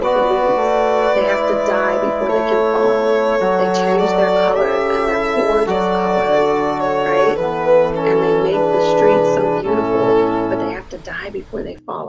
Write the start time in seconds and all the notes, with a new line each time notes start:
0.00 B3 F#4 B4 D5
0.55 A3
1.14 G#3 E4
2.26 A3 A4 C#5
3.40 F#3 F#4
3.98 D5
4.54 C#3 G4 E5
5.11 E4
5.66 F#3 F#4 D5
6.25 D3
6.79 C#5
7.36 E3 B3 B4
7.94 C#4 A4
8.51 D4 G#4 B4
9.62 A2 C#4 E4 A4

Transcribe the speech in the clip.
of the leaves. They have to die before they can fall. They change their colors and they're gorgeous colors, right? And they make the streets so beautiful, but they have to die before they fall